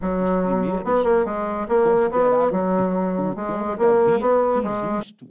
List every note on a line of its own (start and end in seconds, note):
0.01 0.84 F#3
0.84 1.04 B3
1.04 1.25 A#3
1.25 1.67 G#3
1.68 2.10 A#3
2.10 2.51 B3
2.51 3.35 F#3
3.35 3.77 G#3
3.78 4.20 A#3
4.20 4.62 B3
4.63 5.03 G#3